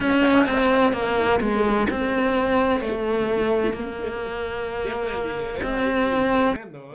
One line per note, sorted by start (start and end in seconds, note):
0.00 0.46 C#4
0.46 0.92 C4
0.92 1.39 A#3
1.40 1.87 G#3
1.90 2.80 C4
2.80 3.73 A3
3.73 5.60 A#3
5.62 6.56 C4